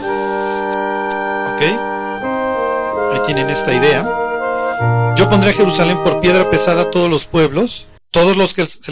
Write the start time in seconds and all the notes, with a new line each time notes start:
0.00 G3 D4 A#4 G5
2.20 C4 D#4 C5
2.55 A#3
2.93 G#3 F5
3.30 G3 A#4 G5
3.66 F3 G#4
4.02 A#3 A#4 F5
4.38 C5
4.77 A#2 D4 A#4
5.14 G#4
5.49 D#3 D#4 G4 D#5
6.21 G#3 G#4 C5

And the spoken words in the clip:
ok, ahí tienen esta idea. Yo pondré a Jerusalén por piedra pesada a todos los pueblos, todos los que se